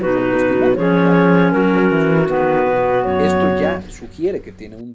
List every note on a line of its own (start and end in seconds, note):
0.00 0.77 B2
0.00 0.76 D#4
0.00 0.76 F#4
0.00 0.75 B4
0.75 1.52 F3
0.75 2.26 C#4
0.75 1.52 G#4
0.75 1.51 C#5
1.51 1.90 F#3
1.51 3.80 F#4
1.51 2.27 A#4
1.91 2.29 E3
2.26 2.66 D#3
2.26 3.78 B3
2.26 3.04 B4
2.66 3.04 B2
3.04 3.81 F#2
3.04 3.80 C#5